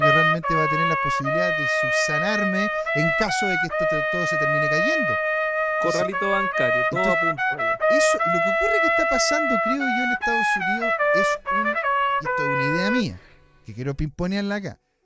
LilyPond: \new Staff \with { instrumentName = "trumpet" } { \time 4/4 \tempo 4 = 147 dis''4 cis''2 dis''4~ | dis''2. e''4 | fis''4 dis''2.~ | dis''2. cis''4 |
dis''4 e''4 fis''8 e''8 dis''4 | e''1 | fis''4 gis''4 fis''8 e''8 d''4 | cis''8 d''16 e''16 cis''4 b'2 | }